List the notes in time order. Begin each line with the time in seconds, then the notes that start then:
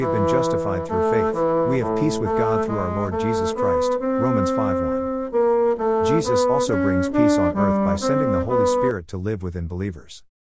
0.00 E3
0.88 A3
1.32 E3
1.79 A2
2.24 A3
2.66 G#3
3.10 A3
3.54 B3
3.99 C4
5.31 A#3
5.77 A3
6.23 B3
6.66 C#4
7.12 D4
7.54 G3
8.00 C4
8.48 B3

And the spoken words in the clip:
have been justified through faith. We have peace with God through our Lord Jesus Christ. Romans 5:1. Jesus also brings peace on earth by sending the Holy Spirit to live within believers.